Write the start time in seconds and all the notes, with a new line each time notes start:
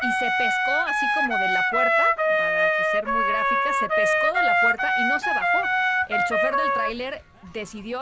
0.00 F#5
0.86 G#5
1.29 F#5
1.72 E5
2.17 D#5
3.05 C#5
3.89 D#5
4.34 F5
4.77 F#5
5.21 G#5
5.41 F5
5.63 F#5
6.10 F5
6.30 D#5
6.51 C#5